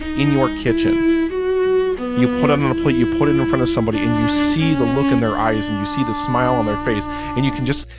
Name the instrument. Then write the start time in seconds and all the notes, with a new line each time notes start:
viola
0.00 D#4
0.66 E4
1.30 F#4
1.97 B3
2.59 E4
3.92 D4
4.59 C#4
5.21 D4